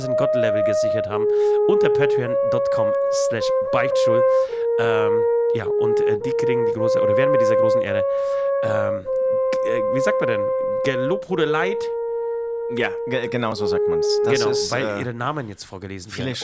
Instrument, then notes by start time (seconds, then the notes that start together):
horn
0.00 D#5
1.10 G#4
2.23 C#5
3.37 C5
3.64 C#5
3.90 C5
4.49 A#4
5.62 G#4
6.20 A#4
6.76 C5
7.86 C#5
9.04 C5
11.29 A#4
13.55 G#4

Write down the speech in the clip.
sind Gott-Level gesichert haben, unter patreon.com slash beichtschul. Ähm, ja, und äh, die kriegen die große, oder werden mit dieser großen Ehre, ähm, äh, wie sagt man denn, Gelobhudeleit, Ja, ge genau so sagt man's. Das genau, ist, weil äh, ihre Namen jetzt vorgelesen viele werden.